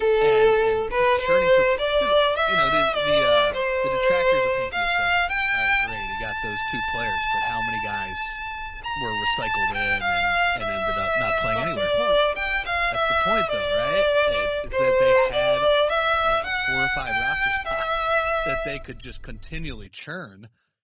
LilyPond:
\new Staff \with { instrumentName = "violin" } { \time 4/4 \tempo 4 = 102 a'4. b'8 c''4 d''4 | e''4 d''4 c''2 | f''4 g''4 a''2~ | a''2. ais''4 |
a''8 g''8 f''4 e''2 | d''4 g''8 f''8 e''4 d''4~ | d''4 c''4 d''4 e''4 | fis''4 g''4 e''2 | }